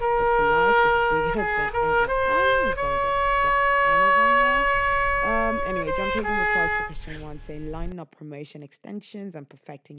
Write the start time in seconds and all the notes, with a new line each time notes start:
0.00 A#4
1.37 G#4
1.73 A#4
2.07 C5
2.76 C#5
5.86 C5
6.23 G#4